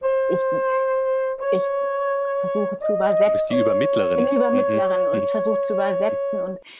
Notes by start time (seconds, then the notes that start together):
0.01 C5
1.39 C#5
2.80 D#5
3.49 C#5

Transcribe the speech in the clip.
ich, ich versuche zu übersetzen. Du bist die Übermittlerin. Ich bin Übermittlerin mhm. und mhm. versuche zu übersetzen. Und